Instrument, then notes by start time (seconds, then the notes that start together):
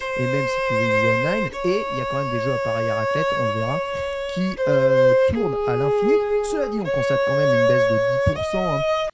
violin
0.00 C5
1.53 C#5
4.57 C5
5.34 G#4
6.84 C#5
8.35 D#5